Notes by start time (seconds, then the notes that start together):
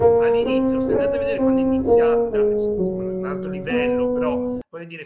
0.00 A#3
0.45 C4
0.93 C#4
1.38 C4
1.87 A#3
2.31 G#3
2.77 F#3
3.69 B3